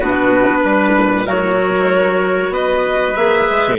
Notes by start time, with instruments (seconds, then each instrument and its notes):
0.00 bassoon B3, clarinet D4, trumpet F#4, violin B4
0.63 bassoon G3, trumpet B4
1.26 bassoon F#3, clarinet F#4, trumpet A#4, violin C#5
2.49 bassoon B3, trumpet B4, violin D#5
3.15 bassoon A#3, clarinet G#4, violin E5
3.50 bassoon G#3